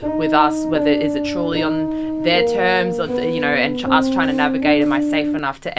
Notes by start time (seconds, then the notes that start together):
0.02 D#4
0.75 D4
1.54 D#4
2.33 A#3
3.07 B3
3.84 C4
4.61 D4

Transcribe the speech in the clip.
with us whether is it truly on their terms or you know and us trying to navigate am i safe enough to